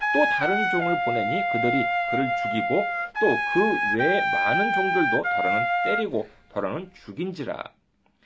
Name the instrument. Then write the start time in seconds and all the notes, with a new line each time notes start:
trumpet
0.00 G#5
0.40 F#5
0.80 F5
3.14 G#5
3.98 G5
5.23 F5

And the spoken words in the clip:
또 다른 종을 보내니 그들이 그를 죽이고 또 그 외에 많은 종들도 더러는 때리고 더러는 죽인지라.